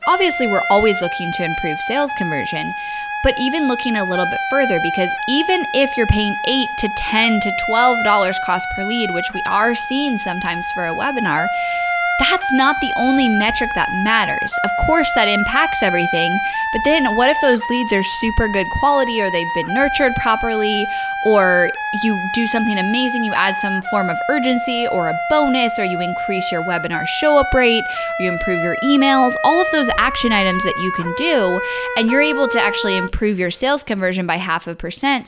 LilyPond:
\new Staff \with { instrumentName = "trumpet" } { \time 4/4 \tempo 4 = 58 f''4 g''4 gis''2 | g''4 gis''2 f''4 | fis''4 gis''2 f''4 | g''4 gis''4 f''4 g''4 |
a''4 ais''2 g''4~ | g''4 gis''2 f''4~ | f''2 fis''4 e''4 | dis''4 cis''4 b'4 ais'4 | }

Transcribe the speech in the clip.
Obviously, we're always looking to improve sales conversion, but even looking a little bit further because even if you're paying 8 to 10 to 12 dollars cost per lead, which we are seeing sometimes for a webinar, that's not the only metric that matters. Of course, that impacts everything, but then what if those leads are super good quality or they've been nurtured properly, or you do something amazing, you add some form of urgency or a bonus, or you increase your webinar show up rate, or you improve your emails, all of those action items that you can do, and you're able to actually improve your sales conversion by half a percent.